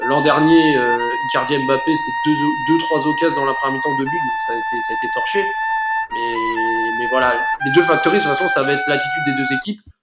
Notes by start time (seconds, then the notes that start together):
0.00 A5
0.98 A#5
4.04 A5
6.09 A#5
6.34 B5
6.55 A5
7.59 G5
8.62 F#5